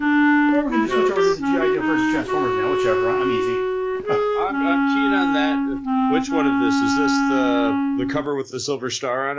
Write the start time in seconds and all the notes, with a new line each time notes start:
0.00 D4
0.69 E4
0.88 F#4
1.13 G4
1.39 C#4
1.58 F#4
1.77 D#4
2.25 F#4
4.03 G#4
4.48 C#4
5.82 C4
6.25 C#4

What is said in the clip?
Or we can just switch over to the GI Joe versus Transformers now, whichever. I'm easy. I'm I'm keen on that. Uh, Which one of this is this the the cover with the silver star on